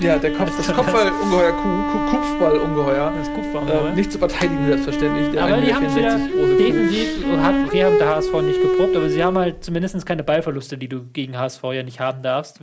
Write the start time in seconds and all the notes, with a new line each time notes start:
0.00 C#4
0.25 D4
4.40 C#4
4.90 D4
5.37 C#4
6.29 F#4
6.71 E4
6.95 D#4
7.22 C#4
7.67 G#4
8.14 F#4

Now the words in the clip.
Ja, der Kopf, das Kopfball-Ungeheuer Kuh, Kupfball-Ungeheuer. Das Kupfball. Ähm, nicht zu verteidigen, selbstverständlich. Der aber die 1,64 haben wieder defensiv, hat, okay, haben der HSV nicht geprobt, aber sie haben halt zumindest keine Ballverluste, die du gegen HSV ja nicht haben darfst.